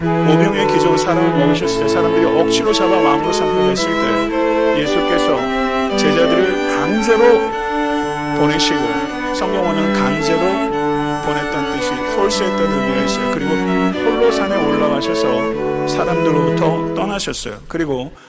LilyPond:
<<
  \new Staff \with { instrumentName = "violin" } { \time 4/4 \tempo 4 = 112 b'2. a'4~ | a'4 cis''4 dis''4 e''4 | c''4 d''4 e''4 d''4 | g''2 fis''2~ |
fis''2 e''2 | fis''2. e''4~ | e''4 fis''8 e''8 d''2 | cis''4 b'2. | }
  \new Staff \with { instrumentName = "saxophone" } { \time 4/4 gis'4 a'4 gis'4 e'4~ | e'4 a'2 b'4 | a'4 g'2.~ | g'4 a'2.~ |
a'4 b'2 a'4~ | a'2 b'2~ | b'4 ais'4 fis'4 e'4~ | e'4 fis'4 e'2 | }
  \new Staff \with { instrumentName = "viola" } { \time 4/4 e'4 fis'4 e'8 d'8 cis'4~ | cis'4 e'4 fis'4 e'4~ | e'4 d'4 c'4 b8 c'8 | d'4 a4 d'2~ |
d'2. cis'4 | d'1 | cis'8 b8 cis'4 d'8 cis'8 b4 | a2 gis2 | }
  \new Staff \with { instrumentName = "cello" } { \time 4/4 e4 d4 e4 a,4~ | a,4 a4 gis8 fis8 gis4 | a4 b4 c'4 g8 a8 | b4 cis'4 d'4 d4 |
d'8 cis'8 b8 a8 g4 a4 | d4 d'8 cis'8 b8 a8 g4~ | g4 fis4 b8 a8 gis4 | a4 d4 e2 | }
>>